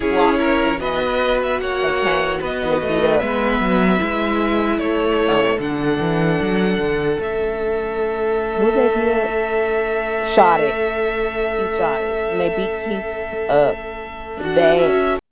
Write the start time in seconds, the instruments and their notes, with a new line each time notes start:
0.00 cello C#4, viola E4, violin G#4 C#5
0.39 violin A#4
0.78 cello B3, viola F#4, violin B4 D#5
1.42 violin E5
1.59 cello A#3, violin C#5 F#5
2.39 cello B3, violin B4 D#5
2.81 cello A3
3.19 cello G#3, viola B3, violin E5
3.60 cello F#3
3.99 cello G#3, viola E4
4.78 cello A3, violin A4 C#5
5.58 cello D3, viola D4, violin F#5
5.99 cello E3
6.41 cello F#3
6.78 cello D3
7.19 cello A3, viola C#4, violin E5
14.37 cello D4, viola F#4, violin F#5
14.78 cello C#4, violin E5